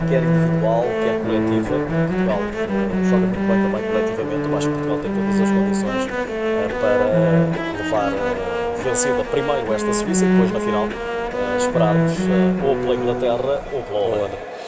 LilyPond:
\new Staff \with { instrumentName = "cello" } { \time 4/4 \tempo 4 = 143 e2 a4 a,4 | d8 e8 fis8 gis8 a8 g8 fis4 | g4 a4 d2 | g2 c'8 b8 a4 |
b4 e4 e'8 dis'8 cis'8 b8 | ais4 b4 ais4 gis4 | fis4 gis4 ais4 b4 | e4 fis4 b,2 | }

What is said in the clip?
quer individual, quer coletiva, porque Portugal eh, joga muito bem também coletivamente. Eu acho que Portugal tem todas as condições para levar vencida primeiro esta Suíça e depois na final esperarmos ou pela Inglaterra ou pela Holanda.